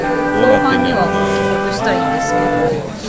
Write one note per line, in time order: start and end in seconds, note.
0.00 0.91 B3
0.00 0.90 D4
0.00 0.91 G4
0.00 1.80 G5
0.91 1.78 G3
0.91 1.80 G4
0.91 1.79 B4
1.78 2.23 A3
1.78 2.24 C4
1.78 2.68 A4
1.78 2.69 F5
2.25 2.69 B3
2.25 2.69 D4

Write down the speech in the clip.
後半にはしたいんですけど